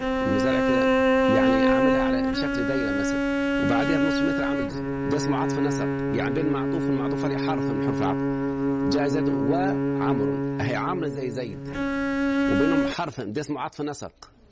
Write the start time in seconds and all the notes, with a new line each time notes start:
0.00 C4
2.33 C#4
4.70 C#3
11.73 C#4